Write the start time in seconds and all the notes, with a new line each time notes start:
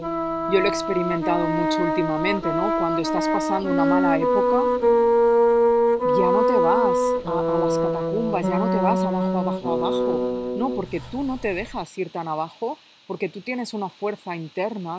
0.00 E4
1.20 D#4
2.42 E4
3.02 D#4
3.62 C#4
4.19 B3
4.80 A#3
5.98 B3
7.24 E3
8.41 F#3
9.60 B2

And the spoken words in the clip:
yo lo he experimentado mucho últimamente, ¿no? Cuando estás pasando una mala época, ya no te vas a, a las catacumbas, ya no te vas abajo, abajo, abajo. No, porque tú no te dejas ir tan abajo, porque tú tienes una fuerza interna